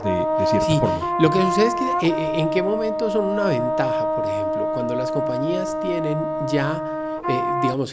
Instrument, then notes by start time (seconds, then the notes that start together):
trombone
0.00 D#4
1.00 F4
2.06 D#4
7.23 F4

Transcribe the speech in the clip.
de, cierta forma. Lo que sucede es que eh, eh, en qué momento son una ventaja, por ejemplo, cuando las compañías tienen ya, digamos,